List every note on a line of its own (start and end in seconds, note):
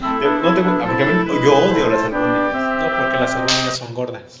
0.00 0.22 A3
0.00 0.21 C4
0.00 0.84 E4
0.00 1.25 A4
0.22 0.40 B3
0.22 0.43 D4
0.40 0.61 C4
0.40 0.62 E4
0.62 0.85 B3
0.62 0.83 D4
0.84 1.05 C4
0.84 2.10 E4
0.84 1.25 A4
1.05 1.26 A3
1.25 1.67 G#3
1.25 1.67 B4
1.25 1.88 B4
1.67 2.09 A3
1.67 2.10 C5
1.88 2.09 A4
2.10 2.52 B3
2.10 2.51 D4
2.10 3.76 G4
2.10 2.53 D5
2.51 3.76 C4
2.51 3.34 C4
2.51 3.36 E5
3.34 3.76 C3
3.34 3.76 D#5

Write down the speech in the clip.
te- no te ah, porque a mí, yo odio las albóndigas. No, porque las albóndigas son gordas.